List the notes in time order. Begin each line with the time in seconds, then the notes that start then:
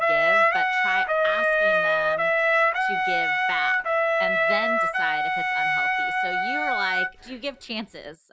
0.00 E5
0.52 F#5
1.08 D#5
2.17 E5
2.74 F#5
3.84 E5
4.93 F#5